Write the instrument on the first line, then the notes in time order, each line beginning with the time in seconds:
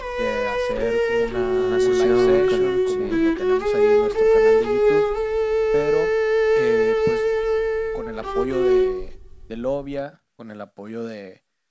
viola
0.00 B4
0.80 A#4
1.31 F#4
3.10 E4
3.36 F#4
3.60 G#4
4.14 A4
4.64 G#4
5.14 A4
8.23 G4
8.50 F#4